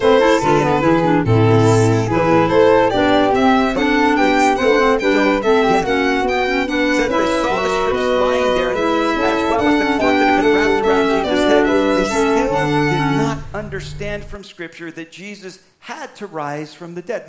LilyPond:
<<
  \new Staff \with { instrumentName = "violin" } { \time 4/4 \tempo 4 = 144 c''4 b'2 a'4~ | a'4 b'4 c''4 d''4 | e''4 fis''4 g''4 fis''4 | g''4 e''4 fis''4 g''4 |
fis''4 e''2 dis''4~ | dis''4 e''2 fis''4 | g''4 fis''4 e''4 d''4 | e''2 fis''2 | }
  \new Staff \with { instrumentName = "flute" } { \time 4/4 b'8 a'4. gis'4 e'4~ | e'4 gis'4 a'4 g'4~ | g'4 a'4 g'4 c''4 | b'4 a'8 g'8 fis'2 |
b'2 ais'4 b'4~ | b'2 a'2 | g'4 a'4. g'8 fis'4 | b'4 a'2. | }
  \new Staff \with { instrumentName = "clarinet" } { \time 4/4 c'8 e'8 f'8 b8 e'8 d'8 c'4~ | c'4 e'2 d'4 | c'4 d'2 c'16 d'16 c'8 | d'4 c'4 cis'4 b8 cis'8 |
d'4 e'4 fis'2~ | fis'4 e'2 d'8 cis'8 | d'2 cis'4 d'4~ | d'4 cis'4 d'4 cis'4 | }
  \new Staff \with { instrumentName = "tuba" } { \time 4/4 a4 d4 e4 a,4~ | a,4 e4 a4 b4 | c'2 b4 a4 | g4 a4 ais4 b4~ |
b4 cis'4 fis4 b4~ | b4 gis4 cis'4 d'4 | b4 a8 g8 a4 b8 a8 | g4 a4 d2 | }
>>